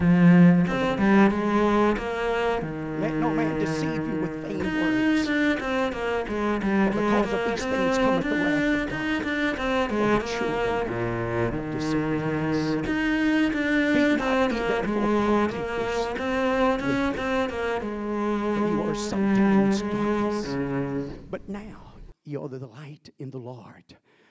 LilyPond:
\new Staff \with { instrumentName = "cello" } { \time 4/4 \tempo 4 = 91 f4 c'8 g8 gis4 ais4 | dis2. dis'4 | d'8 c'8 ais8 gis8 g8 gis8 ais8 c'8~ | c'8 d'4 dis'8 d'8 c'8 gis8 ais8~ |
ais8 ais,4 dis2 dis'8~ | dis'8 d'4 c'8 ais8 gis4 ais8~ | ais8 c'4 cis'8 c'8 ais8 gis4~ | gis4 g4 gis4 cis4 | }